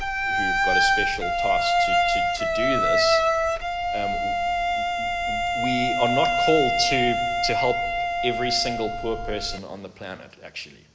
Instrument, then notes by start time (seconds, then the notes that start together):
violin
0.00 G5
1.21 F5
2.39 E5
3.60 F5